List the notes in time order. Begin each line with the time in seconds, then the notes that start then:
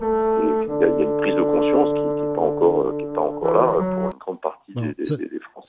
0.00 A3
0.66 D3
3.42 E3
3.78 F#3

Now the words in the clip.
il y, a une prise de conscience qui n'est pas encore qui est pas encore là pour une grande partie bon, des, ça, des, des, Français.